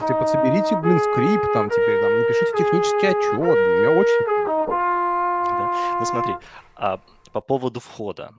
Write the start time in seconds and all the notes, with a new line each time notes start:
0.00 D#4
0.82 G#4
1.69 A#4
2.53 G#4
3.43 A#4
4.26 G#4
4.46 D#4
4.70 F4